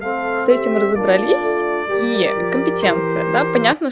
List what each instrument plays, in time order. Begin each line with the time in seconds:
0.00 tuba A3, trombone C4, horn A4, trumpet F5
0.48 horn G4, trumpet E5
0.94 tuba A#3, trombone D4, horn F4, trumpet D5
1.40 tuba A3
1.87 tuba G3, trombone G4, horn A#4
2.35 tuba F3
2.81 tuba E3, trumpet C5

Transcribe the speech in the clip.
С этим разобрались. И компетенция, да, понятно,